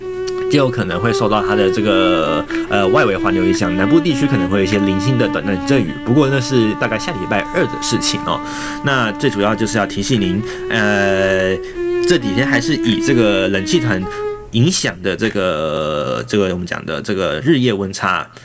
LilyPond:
\new Staff \with { instrumentName = "viola" } { \time 4/4 \tempo 4 = 133 fis'2 g'4 fis'4 | e'4 d'8 e'8 fis'4 e'4 | d'4 cis'4 d'2 | cis'4 d'2.~ |
d'1~ | d'2~ d'8 e'8 fis'4~ | fis'2 f'4 cis'4 | e'2 dis'4 gis'4 | }